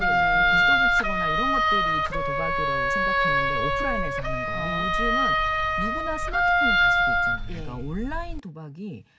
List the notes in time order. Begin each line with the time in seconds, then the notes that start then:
0.00 F5
1.02 D#5
2.11 C#5
4.23 D#5
6.31 F5